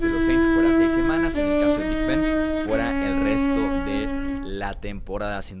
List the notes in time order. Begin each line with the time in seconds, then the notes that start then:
0.00 E4
1.34 D4
1.78 D#4
2.69 C#4